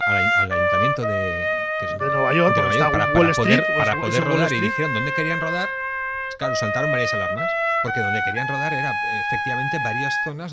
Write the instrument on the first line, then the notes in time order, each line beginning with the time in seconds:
trumpet
0.00 F5
0.50 D5
1.01 D#5
1.99 D5
3.43 D#5
3.92 C5
6.40 D#5
7.36 E5
7.86 F#5
8.34 G#5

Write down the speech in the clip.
a la- al ayuntamiento de, que es- De Nueva York, de Nueva York, para, para Street, poder, o para es- poder rodar y Street. dijeron dónde querían rodar. Pues Claro, saltaron varias alarmas, porque donde querían rodar era efectivamente varias zonas